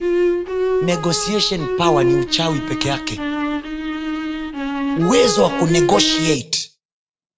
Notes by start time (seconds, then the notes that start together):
0.00 F4
0.46 F#4
0.90 G#4
1.59 F#4
1.83 F4
2.26 D#4
3.17 D4
3.63 D#4
4.53 C#4
5.00 G#4
5.46 C#4
5.68 F4
5.90 D#4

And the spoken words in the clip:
negotiation power ni uchawi peke yake. Uwezo wa kunegotiate